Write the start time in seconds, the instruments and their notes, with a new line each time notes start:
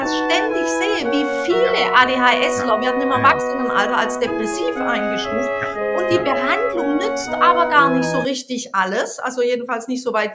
0.00 tuba D#4, trombone F#4, horn B4, trumpet A5
0.50 tuba E4, trombone E4, trumpet G#5
1.01 tuba A#3, trombone C#4, horn C#5, trumpet F#5
1.49 tuba F#3, trombone F#4, horn A#4, trumpet E5
2.00 tuba B3, horn B4, trumpet D#5
4.23 tuba E4, trombone G#4, trumpet G#5
4.49 horn C#5
4.74 tuba C4, horn D#5, trumpet F#5
5.23 tuba C#4, horn C#5, trumpet E5
5.74 tuba G#3, horn C5, trumpet D#5
6.23 tuba C#4, horn C#5, trumpet E5
6.73 tuba A#3, trombone C#4, trumpet F#5
7.26 tuba B3, trombone D#4, horn B4
7.75 tuba E3, trombone E4, trumpet G#5
8.00 trombone D#4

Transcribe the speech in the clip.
hast, ständig sehe, wie viele ja. ADHSler ja. werden im Erwachsenenalter als depressiv eingestuft. Und die Behandlung nützt aber gar nicht so richtig alles, also jedenfalls nicht so weit,